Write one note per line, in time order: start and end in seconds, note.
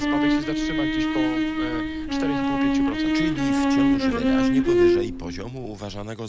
0.00 0.41 D4
0.41 2.08 D#4
2.08 2.92 C#4
2.92 3.34 D#4
3.36 3.99 C#4
3.99 4.10 C4
4.11 4.20 A#3
4.20 4.62 C4
4.65 5.07 F4